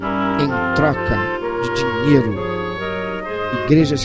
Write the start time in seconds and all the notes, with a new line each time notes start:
0.00 G3 C#4 E4 A#4
0.44 F3 C4 F4 A4
0.70 A#4
0.92 F4 A4 C5
1.40 A#3 A#4 C#5
2.30 F3 G#4 C#5
2.77 F#3 A#4 D#5
3.24 G#3 G#4 C5
3.49 F#4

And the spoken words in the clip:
em troca de dinheiro. Igrejas